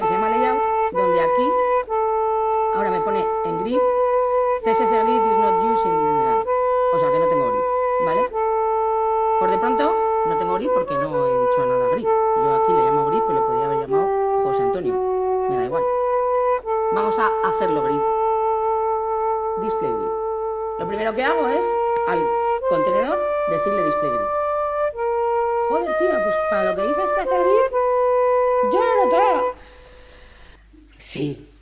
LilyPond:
\new Staff \with { instrumentName = "saxophone" } { \time 4/4 \tempo 4 = 65 a'4 b'4 a'2 | b'4 a'2 b'4~ | b'4 a'2~ a'8 b'16 cis''16 | b'4 a'2 g'4 |
fis'4 b'4 a'2~ | a'2. ais'4~ | ais'8 c''8 d''2 ais'4 | dis''4 d''8 c''8 b'2 | }